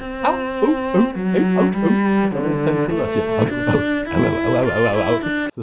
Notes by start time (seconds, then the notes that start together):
0.00 C4
1.14 F#3
1.73 G3
2.31 D3
2.89 A3
3.49 D4
4.05 E4
4.65 F4
4.94 E4
5.21 D4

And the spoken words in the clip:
Au, au, au, au, au, au. Og mens han sidder og siger, au, au, au, au, au, au, au, au, så